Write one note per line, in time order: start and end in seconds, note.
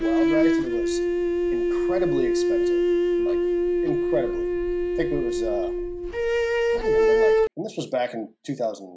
0.00 0.65 E4
0.65 6.11 F4
6.12 6.81 A#4
6.81 7.47 A4